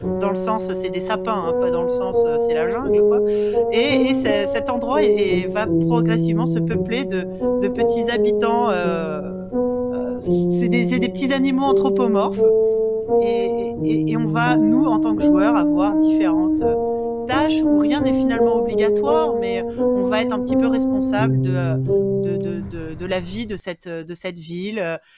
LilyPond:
\new Staff \with { instrumentName = "tuba" } { \time 4/4 \tempo 4 = 85 fis2 b4 ais4 | gis4 ais8 c'8 cis'4 gis8 fis8 | e4. fis4 b8 ais8 gis8~ | gis8 fis4 b4 f4 fis8~ |
fis8 g4 a4 ais4 dis8~ | dis8 dis'4 d'4 dis'4 ais8~ | ais8 dis'8 d'8 c'8 ais8 gis8 ais4 | b4 c'4 c4 g4 | }